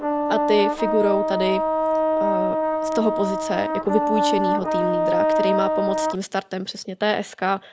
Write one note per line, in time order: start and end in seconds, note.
0.00 0.77 D4
0.77 3.84 D#4
3.85 4.62 D4
4.64 6.15 D#4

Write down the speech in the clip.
a ty figurou tady uh, z toho pozice jako vypůjčenýho tým lídra, který má pomoct s tím startem přesně TSK,